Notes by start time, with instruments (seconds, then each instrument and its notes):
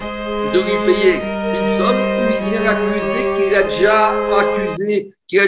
0.00 cello G#3, viola G#4, violin C5 D#5
1.19 cello G3, viola A#4, violin A#4
1.80 violin C5
2.41 viola G#4, violin C#5
3.01 viola G4
3.61 cello G#3, viola G#4, violin C5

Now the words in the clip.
de lui payer une somme ou il vient accuser qu'il a déjà accusé, qu'il a